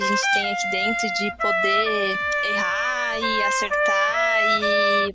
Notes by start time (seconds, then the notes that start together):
0.00 C5
0.22 G5
0.43 F5
1.39 E5
1.84 D5
3.21 C5
3.69 D5
4.13 E5
4.61 D5